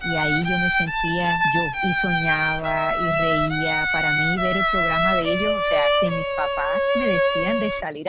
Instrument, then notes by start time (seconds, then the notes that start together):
violin
0.00 F#5
0.44 G5
0.86 A5
1.73 G5
2.64 E5
3.49 F#5
4.36 E5
5.24 D5
6.08 C#5